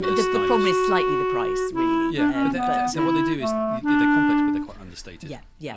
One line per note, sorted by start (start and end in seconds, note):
0.00 1.70 F#4
1.72 2.14 E4
2.14 2.31 D4
2.31 2.52 C#4
2.54 2.93 B3
2.93 3.35 E4
3.38 3.81 A3
3.81 4.66 D4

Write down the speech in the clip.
but the, the problem is slightly the price, really. Yeah, um, but, they're, but, they're- what they um, do is they're complex, but they're quite understated. Yeah, yeah.